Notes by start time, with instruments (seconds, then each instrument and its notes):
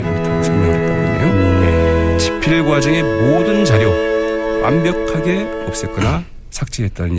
0.00 cello E3, viola B3, violin G#4 E5
1.20 cello G#3, viola E4, violin B4
2.41 cello A3, violin A4 C#5